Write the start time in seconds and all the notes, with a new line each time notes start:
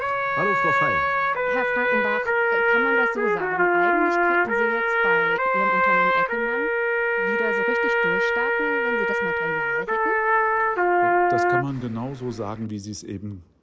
0.00 C#5
1.35 B4
2.26 A#4
3.16 G#4
3.40 F#4
3.58 F4
4.48 A#4
5.38 C5
6.28 A#4
9.87 A4
10.76 F4